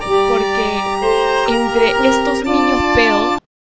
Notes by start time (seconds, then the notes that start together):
0.00 G3 G4 D5 A#5
1.00 A3 C5
1.47 A#3 A#4
1.97 C4
2.42 D4 F4 D5 A5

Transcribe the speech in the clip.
porque entre estos niños pedos